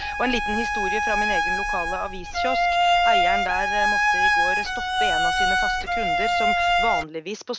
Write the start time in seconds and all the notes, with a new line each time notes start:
0.00 G#5
2.33 F5
3.48 G#5
4.65 F#5
5.86 F5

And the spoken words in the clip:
Og En liten historie fra min egen lokale aviskiosk. Eieren der eh, måtte i går stoppe en av sine faste kunder, som vanligvis på